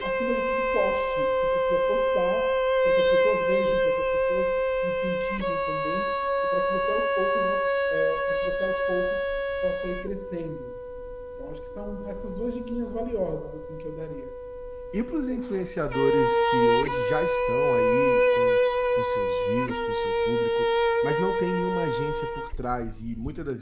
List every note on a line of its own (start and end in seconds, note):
0.00 5.39 C5
5.40 10.06 C#5
10.06 15.92 B4
15.92 16.85 A#4
16.87 19.68 B4
19.69 22.50 A#4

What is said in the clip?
acima de tudo, poste. Você precisa postar para que as pessoas vejam, para que as pessoas incentivem também e para que você aos poucos, é, para que você aos poucos possa ir crescendo. Então, acho que são essas duas diquinhas valiosas assim que eu daria. E para os influenciadores que hoje já estão aí com, com seus views, com seu público, mas não tem nenhuma agência por trás e muitas das